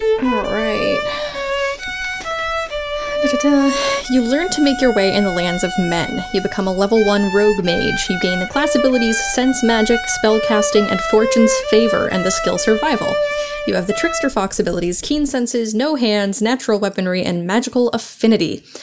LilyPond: \new Staff \with { instrumentName = "violin" } { \time 4/4 \tempo 4 = 134 a'8 b'8 d''2 cis''4 | fis''4 e''4 d''2 | cis''4 fis''2.~ | fis''2.~ fis''8 g''8 |
a''4 g''4 fis''4 d''4 | g''4 fis''2 d''4 | e''4 c''4 d''4 e''4 | d''2. e''4 | }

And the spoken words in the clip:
All right. You learn to make your way in the lands of men. You become a level 1 rogue mage. You gain the class abilities Sense Magic, Spellcasting, and Fortune's Favor, and the skill Survival. You have the Trickster Fox abilities Keen Senses, No Hands, Natural Weaponry, and Magical Affinity.